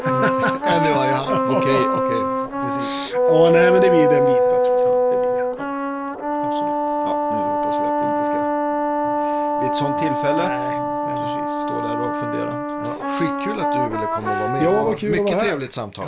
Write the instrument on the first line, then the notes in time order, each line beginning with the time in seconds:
trombone
0.00 C4
0.60 D4
1.25 C4
2.49 C#4
3.09 B3
5.56 C#4
6.19 D4
13.01 C#4
13.59 D4
13.92 E4
14.24 F#4